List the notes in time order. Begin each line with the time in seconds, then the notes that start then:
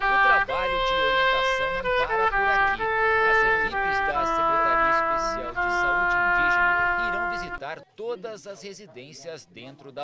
0.00 G4
0.47 C5
1.83 B4
2.09 A4
2.31 G4
2.78 A4
3.71 G4
4.13 E4
5.55 F4